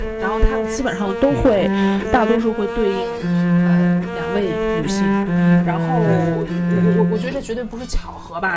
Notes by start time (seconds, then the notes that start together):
0.00 A3
0.79 A#3
1.58 G3
2.03 A3
2.39 A#3
3.21 F3
4.04 A#3
4.42 A3
4.86 G3
5.26 F3
5.64 E3
6.48 F3